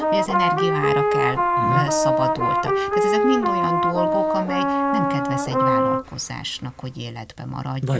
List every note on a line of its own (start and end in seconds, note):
0.00 0.26 D#4
0.32 0.56 F4
0.56 0.81 G4
0.81 1.33 G#4
1.36 1.86 F4
1.86 2.38 D#4
2.39 2.65 F4
2.67 2.91 G4
2.91 3.42 G#4
3.42 3.94 F4
3.94 4.46 D#4
4.46 5.50 C#4
5.51 6.04 C4